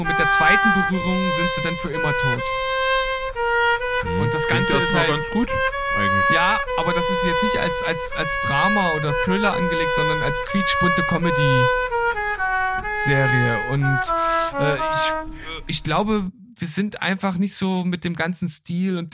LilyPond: \new Staff \with { instrumentName = "oboe" } { \time 4/4 \tempo 4 = 126 g'2 c''2 | b'4 c''2 ais'4 | b'8 ais'2. c''8 | cis''2 b'2~ |
b'4 cis''2 b'8 ais'8 | b'2 cis''4. b'8~ | b'4 ais'8 gis'8 fis'4 gis'4~ | gis'4 fis'8 e'4 cis'8 dis'4 | }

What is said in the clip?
und mit der zweiten Berührung sind sie dann für immer tot. Hm. Und das Ganze ist halt- ganz gut, eigentlich. Ja, aber das ist jetzt nicht als, als, als Drama oder Thriller angelegt, sondern als quietschbunte Comedy. Serie und äh, ich äh, ich glaube wir sind einfach nicht so mit dem ganzen Stil und